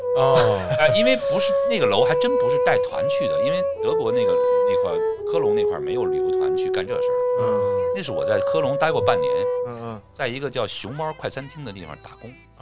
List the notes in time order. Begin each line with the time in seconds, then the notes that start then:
0.00 B4
0.62 D#5
1.19 C#5
1.75 B4
2.90 C#5
3.76 A4
4.05 B4
4.88 A4
5.18 G#4
5.75 F#4
6.86 B4
8.05 C#5
8.86 B4